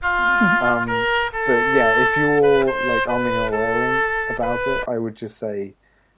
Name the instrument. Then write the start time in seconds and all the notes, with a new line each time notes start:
oboe
0.02 F4
0.86 A#4
1.32 A4
2.42 B4
2.66 C5
3.08 B4
3.51 A4
4.42 B4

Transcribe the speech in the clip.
um, but yeah, if you're like arming or roaring about it, I would just say